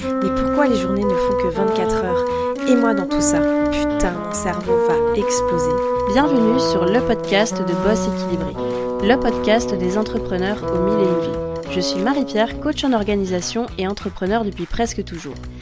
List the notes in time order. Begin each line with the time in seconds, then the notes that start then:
0.00 C4
1.00 B3
1.53 A3
2.05 B3
2.55 C#4
3.07 D4
4.11 G#3
4.66 A#3
5.18 B3
6.19 E3
7.49 F#3
8.53 B2
10.59 E3
11.63 C#3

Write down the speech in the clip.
Mais pourquoi les journées ne font que 24 heures? Et moi dans tout ça Putain, mon cerveau va exploser. Bienvenue sur le podcast de Boss Équilibré, le podcast des entrepreneurs aux mille et une vies. Je suis Marie-Pierre, coach en organisation et entrepreneur depuis presque toujours.